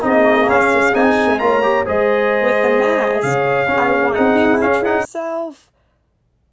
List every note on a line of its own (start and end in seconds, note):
0.00 0.48 C4
0.00 0.46 D#4
0.00 1.41 G#4
0.00 0.49 D#5
0.47 0.93 C#4
0.47 0.94 C#4
0.47 0.94 F5
0.93 1.40 C4
0.93 1.39 D#4
0.93 1.38 G#5
1.38 1.86 A#3
1.38 1.62 F4
1.38 1.85 C#5
1.38 1.84 A#5
1.62 1.85 G4
1.85 3.22 G#3
1.85 3.67 G#4
1.85 3.22 C5
1.85 3.22 D#5
3.22 3.68 C#3
3.22 3.70 C#5
3.22 4.13 F5
3.67 4.13 C#4
3.67 4.14 C#4
3.67 5.05 G#4
4.13 4.60 C4
4.13 4.59 D#4
4.13 4.60 F#5
4.60 5.05 C#4
4.60 4.83 C#4
4.60 4.84 F5
4.84 5.05 D#4
4.84 5.05 F#5